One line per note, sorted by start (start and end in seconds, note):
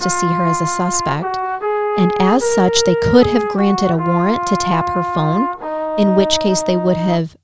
0.00 1.18 F4
1.21 1.61 F#4
1.61 2.40 G#4
2.40 3.20 A#4
3.20 3.57 G#4
3.57 3.97 F#4
3.97 5.57 F4
5.61 7.19 D#4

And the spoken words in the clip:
to see her as a suspect. And as such, they could have granted a warrant to tap her phone, in which case they would have